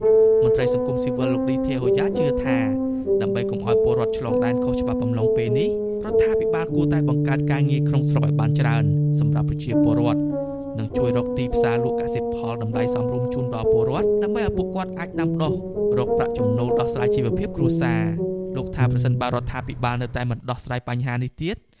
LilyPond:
\new Staff \with { instrumentName = "tuba" } { \time 4/4 \tempo 4 = 99 a4 b4 c'4 g8 b8 | c'4 g4 a4 b4~ | b8 a8 gis4 a4 d4~ | d1 |
d'4 cis'4 b4 ais4~ | ais4 b4. a8 gis4 | fis4 e8 fis8 gis8 ais8 b8 ais8 | gis8 fis8 e4 fis4 b,4 | }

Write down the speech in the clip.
មន្ត្រីសង្គមស៊ីវិលលោកឌីទេហូយ៉ាជឿថាដើម្បីកុំឲ្យពលរដ្ឋឆ្លងដែនខុសច្បាប់អំឡុងពេលនេះរដ្ឋាភិបាលគួរតែបង្កើតការងារក្នុងស្រុកឲ្យបានច្រើនសម្រាប់ប្រជាពលរដ្ឋនិងជួយរកទីផ្សារលក់កសិផលតម្លៃសមរម្យជូនដល់ពលរដ្ឋដើម្បីឲ្យពួកគាត់អាចដាំដុះរកប្រាក់ចំណូលដោះស្រាយជីវភាពគ្រួសារលោកថាប្រសិនបើរដ្ឋាភិបាលនៅតែមិនដោះស្រាយបញ្ហានេះទៀត